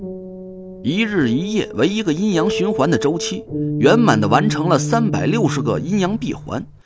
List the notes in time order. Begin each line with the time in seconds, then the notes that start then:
0.00 F#3
1.21 G#3
2.31 A3
3.49 D3